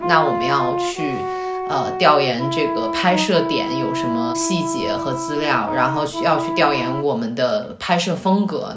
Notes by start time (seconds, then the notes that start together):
0.00 F4
0.93 F#4
2.34 E4
3.07 D#4
3.29 E4
5.62 D#4
6.09 E4